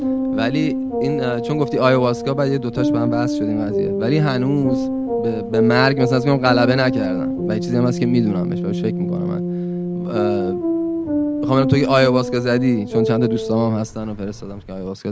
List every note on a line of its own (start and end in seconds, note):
0.00 0.90 C4
0.90 2.74 A#3
2.75 3.68 D4
3.68 4.60 G3
4.63 5.07 C4
5.07 5.50 A#3
5.50 5.96 A3
5.96 6.42 A#3
6.44 7.36 C4
7.37 10.13 F3
10.13 10.59 F4
10.59 11.06 E4
11.06 11.52 D4
11.56 11.99 C4
11.99 12.91 B3
12.91 13.83 A3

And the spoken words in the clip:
ولی این چون گفتی آیواسکا بعد یه دوتاش به هم وصل شد این قضیه ولی هنوز به, به مرگ مثلا از غلبه نکردم و یه چیزی هم هست که میدونمش بهش فکر می‌کنم من می‌خوام تو که آیواسکا زدی؟ چون چند تا دوستام هم هستن و فرستادم که آیواسکا